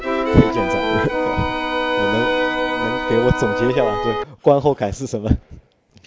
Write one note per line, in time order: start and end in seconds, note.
0.00 0.54 C4
0.00 1.07 E4
0.00 0.25 G4
0.00 0.25 E5
0.25 0.52 A4
0.25 0.52 F#5
0.53 0.80 B3
0.53 4.24 B4
0.53 1.08 G5
0.80 1.07 A3
1.08 4.24 B3
1.08 3.73 D#4
1.08 3.72 F#5
3.72 4.24 G#4
3.72 4.24 D#5